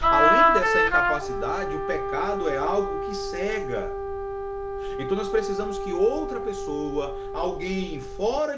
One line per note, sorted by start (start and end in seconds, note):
0.02 0.61 E4
0.61 0.90 A4
0.90 1.19 F4
1.19 8.39 G4